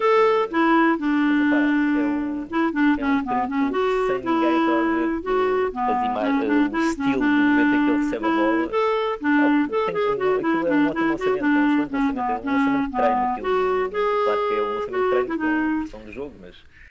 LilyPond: \new Staff \with { instrumentName = "clarinet" } { \time 4/4 \tempo 4 = 121 a'4 e'4 d'2~ | d'4 e'8 d'8 cis'8 b8 cis'8 fis'8~ | fis'8 e'2 fis'4 b8~ | b8 cis'8 d'8 e'8 cis'8 d'4.~ |
d'8 e'4 a'4 d'4 a'8 | gis'8 fis'8 e'8 d'8 e'8 fis'8 d'4 | cis'8 b8 cis'4 b4 fis'4 | gis'2 fis'8. e'16 dis'4 | }